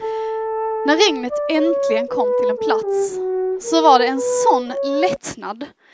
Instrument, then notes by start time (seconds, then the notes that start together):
horn
0.00 A4
1.29 D5
1.54 C#5
2.08 B4
2.57 A4
2.82 G4
3.08 F#4
3.63 A#4
4.13 B4
4.66 C#5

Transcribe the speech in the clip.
När regnet äntligen kom till en plats så var det en sån lättnad.